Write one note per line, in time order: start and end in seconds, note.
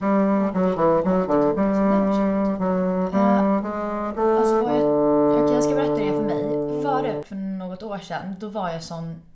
0.00 0.52 G3
0.53 0.75 F#3
0.75 1.01 E3
1.04 1.27 F#3
1.27 1.53 D3
1.56 2.59 G3
2.59 3.10 F#3
3.11 3.61 G3
3.61 4.13 G#3
4.15 4.64 A3
4.64 7.23 D3